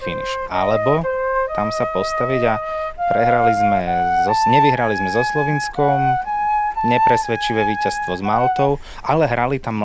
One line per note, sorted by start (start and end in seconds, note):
0.00 0.49 C5
0.50 0.99 D#5
1.03 1.47 C5
1.47 2.93 D#5
2.96 3.82 F5
3.83 4.27 F#5
4.27 4.74 A5
4.74 5.72 G#5
5.75 6.23 F#5
6.24 6.73 G#5
6.75 7.22 A5
7.22 8.19 G#5
8.22 8.71 F#5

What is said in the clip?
finish. Alebo tam sa postaviť a prehrali sme, so, nevyhrali sme so Slovinskom, nepresvedčivé víťazstvo s Maltou, ale hrali tam